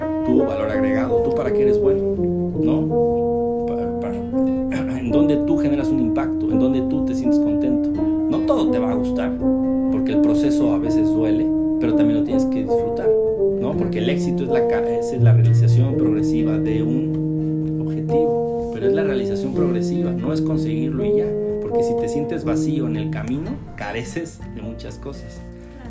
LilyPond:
\new Staff \with { instrumentName = "tuba" } { \time 4/4 \tempo 4 = 83 dis'8 cis'8 c'8 ais8 gis8 g8 f8 dis8 | ais2 c'4 d'4 | dis'4 c'4 d'4 dis'4 | b4 c'4 d'4 dis'4~ |
dis'8 d'8 c'8 ais8 a8 g8 f4 | ais4 ais,4 dis2~ | dis4 ais4 g4 f4 | dis4 gis4 ais4 dis4 | }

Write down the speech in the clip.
tu valor agregado, tú para qué eres bueno, ¿no? Pa- pa- en donde tú generas un impacto, en donde tú te sientes contento. No todo te va a gustar, porque el proceso a veces duele, pero también lo tienes que disfrutar, ¿no? Porque el éxito es la, es la realización progresiva de un objetivo, pero es la realización progresiva, no es conseguirlo y ya, porque si te sientes vacío en el camino, careces de muchas cosas,